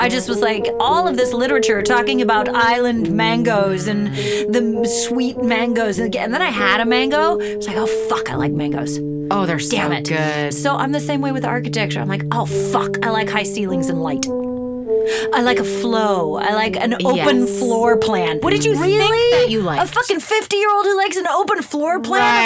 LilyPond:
\new Staff \with { instrumentName = "tuba" } { \time 4/4 \tempo 4 = 101 fis8 gis8 ais8 fis8 b8 a8 gis4 | b4 e4 fis4 gis4 | ais4 b4 fis4 b8 a8 | gis4 a4 d2~ |
d1~ | d4 g2 c'4 | b4 a4 g2 | fis4 g4 a4 d4 | }